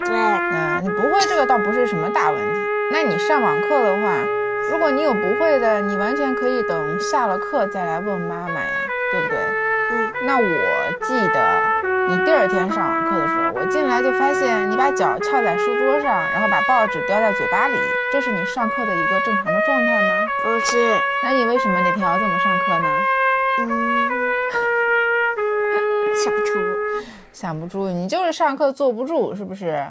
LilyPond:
\new Staff \with { instrumentName = "trumpet" } { \time 4/4 \tempo 4 = 71 f'4 gis'2.~ | gis'1~ | gis'2 cis''8 b'8 a'4 | b'4 a'4 fis'4 e'4 |
fis'2 gis'4 cis''4 | b'2 cis''4 dis''4 | cis''4. c''8 cis''4 c''4 | cis''8 b'8 ais'4 gis'2 | }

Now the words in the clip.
对，嗯，你不会这个倒不是什么大问题。那你上网课的话，如果你有不会的，你完全可以等下了课再来问妈妈呀，对不对？嗯，那我记得你第二天上网课的时候，我进来就发现你把脚翘在书桌上，然后把报纸叼在嘴巴里，这是你上课的一个正常的状态吗？不是，那你为什么那天要这么上课呢？嗯，想不出。想不出，你就是上课坐不住，是不是？